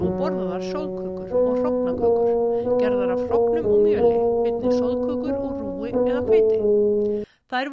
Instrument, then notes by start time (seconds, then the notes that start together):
tuba
0.00 F#3
1.30 B3
2.00 A#3
2.64 B3
3.29 A#3
3.63 G#3
3.97 A#3
4.62 B3
5.26 C#4
5.92 B3
6.26 A3
6.58 G#3